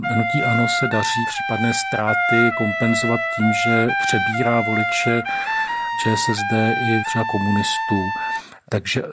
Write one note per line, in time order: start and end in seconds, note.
0.02 0.91 F5
0.91 1.34 A5
1.34 2.02 G5
2.06 2.51 F5
2.51 3.40 E5
3.40 3.85 F5
3.87 4.33 G5
4.33 5.24 F5
5.24 5.45 G5
5.45 5.67 A5
5.67 6.36 A#5
6.36 7.04 G5
7.04 8.40 A5